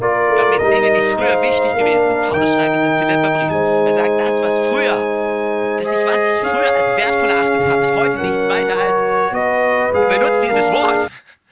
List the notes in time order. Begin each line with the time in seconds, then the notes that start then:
0.00 A#3 F4 A#4 D5
0.29 A3
0.58 G3 D#4 D#5
1.18 G#3 C5 F5
1.73 A#3 D4 A#4
2.32 D#3 D#4 G5
3.49 G#3 C5 G#5
5.84 G#4 D#5
6.42 C#4 C#5 F5
7.00 C#4 G#4
7.58 C#3
8.16 F#3 A#4 F#5
8.75 F#4 C#5
9.31 B3 B4 D#5
9.92 G#3 G#4 F5
10.48 A#3 D4 A#4
10.79 G#4